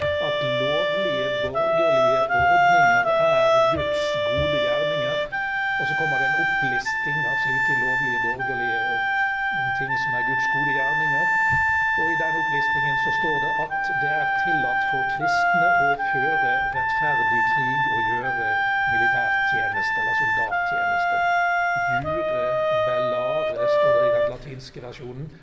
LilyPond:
\new Staff \with { instrumentName = "clarinet" } { \time 4/4 \tempo 4 = 79 d''2 e''4 f''4 | e''4 d''2 g''4~ | g''4 a''2 g''4~ | g''4 a''2.~ |
a''2 g''2 | f''4 g''4 a''2 | g''2 a''4 f''4~ | f''4 dis''2 d''4 | }